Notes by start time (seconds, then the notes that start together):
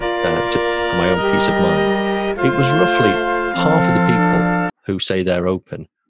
0.00 A#3 F4 A#4 D5
1.16 G3 G4 D#5
2.34 A3 F4 C5 F5
3.52 F3 C4 A4
4.12 D4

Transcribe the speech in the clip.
uh, to, for my own peace of mind. It was roughly half of the people who say they're open